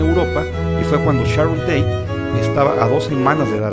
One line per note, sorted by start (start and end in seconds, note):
0.00 0.52 B3
0.00 0.51 F#4
0.00 2.05 B4
0.00 0.52 F#5
0.52 1.55 E3
0.52 1.55 G#4
0.52 1.54 E5
1.54 2.06 B3
1.54 2.06 F#4
1.54 2.06 D#5
2.05 2.57 C#4
2.05 2.57 E4
2.05 3.08 G#4
2.05 2.58 C#5
2.57 3.09 G#3
2.57 3.08 D#4
2.57 3.09 B4
3.09 3.59 A#3
3.09 3.59 C#4
3.09 3.35 F#4
3.09 3.59 C#5
3.35 3.59 E4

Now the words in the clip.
Europa y fue cuando Sharon Tate estaba a dos semanas de dar